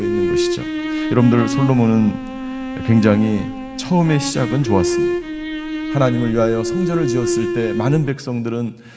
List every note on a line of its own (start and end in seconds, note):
0.00 0.58 F4
0.59 1.16 D#4
1.16 1.71 C#4
1.71 4.02 C4
4.04 4.33 C#4
4.33 4.62 D#4
4.64 5.21 F4
5.21 6.34 D#4
6.34 8.07 F4